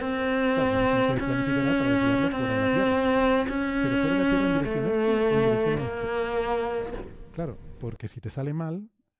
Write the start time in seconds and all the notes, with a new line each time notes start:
0.00 C4
1.19 C#4
2.31 C4
3.48 C#4
4.64 A3
5.77 A#3